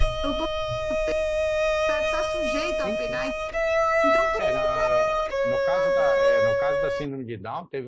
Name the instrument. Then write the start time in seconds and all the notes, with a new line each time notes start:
violin
0.00 D#5
3.53 E5
4.40 D#5
5.30 C#5